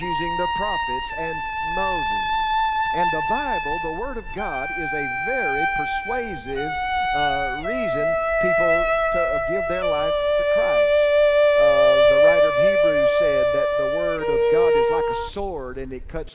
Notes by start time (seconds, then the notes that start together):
0.00 A#5
1.09 A5
4.37 G5
6.55 F#5
7.63 E5
9.81 D5
14.19 A#4